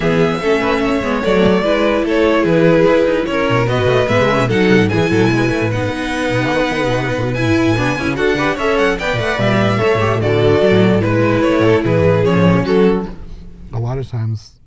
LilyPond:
<<
  \new Staff \with { instrumentName = "violin" } { \time 4/4 \tempo 4 = 147 e''2. d''4~ | d''4 cis''4 b'2 | cis''4 dis''4 e''4 fis''4 | gis''2 fis''2~ |
fis''2 gis''2 | fis''4 e''8 fis''8 g''8 fis''8 e''4~ | e''4 d''2 b'4 | cis''4 b'4 cis''4 a'4 | }
  \new Staff \with { instrumentName = "violin" } { \time 4/4 gis'4 a'8 b'8 cis''2 | b'4 a'4 gis'2 | ais'4 b'2 a'4 | gis'8 a'8 b'2.~ |
b'1 | a'8 b'8 cis''4 d''2 | cis''4 a'2 b'4~ | b'8 a'8 gis'2 fis'4 | }
  \new Staff \with { instrumentName = "viola" } { \time 4/4 b4 cis'4. b8 a4 | e'1~ | e'4 fis'4 b8 cis'8 dis'4 | e'2 dis'2~ |
dis'2 e'4 d'8 e'8 | fis'8 g'8 a'4 b'2 | a'8 g'8 fis'2 e'4~ | e'2 cis'2 | }
  \new Staff \with { instrumentName = "cello" } { \time 4/4 e4 a4. gis8 fis4 | gis4 a4 e4 e'8 dis'8 | cis'4 b8 a8 gis4 fis4 | e8 fis8 gis8 a8 b2~ |
b2 e'4 b8 cis'8 | d'4 cis'4 b8 a8 g4 | a4 d4 fis4 gis4 | a4 e4 f4 fis4 | }
>>